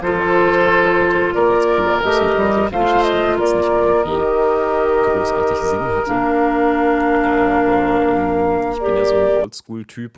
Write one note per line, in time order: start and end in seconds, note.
0.00 1.35 F3
0.00 2.03 F4
0.00 1.34 A4
0.00 1.33 C5
1.33 2.02 A#3
1.33 2.69 A#4
1.33 2.01 D5
2.02 2.36 A3
2.02 2.70 G4
2.02 2.70 D#5
2.36 2.69 G3
2.71 3.40 A3
2.71 4.05 F4
2.71 3.36 C5
2.71 3.03 F5
3.03 3.36 D#5
3.36 4.04 A#3
3.36 9.43 A#4
3.36 4.03 D5
4.03 6.06 D#3
4.03 6.06 G4
4.03 6.05 D#5
6.06 9.44 A#3
6.06 8.76 D4
6.06 8.76 F5
8.79 9.44 G4
8.79 9.44 D5